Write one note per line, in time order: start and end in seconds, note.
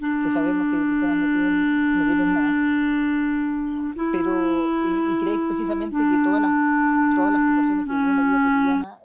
0.00 3.93 D4
3.95 5.91 E4
5.91 7.85 D4
7.85 8.83 C#4